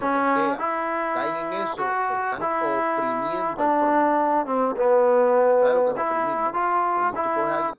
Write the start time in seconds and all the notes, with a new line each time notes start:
0.00 C#4
0.58 E4
1.77 F#4
2.40 E4
3.57 D4
4.46 C4
4.76 B3
5.96 E4
6.53 F4
7.15 E4